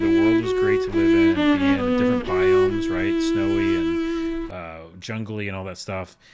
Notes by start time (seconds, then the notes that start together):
0.00 E4
0.42 F#4
0.93 E4
1.35 D4
1.58 C#4
1.77 B3
2.27 F#4
2.69 E4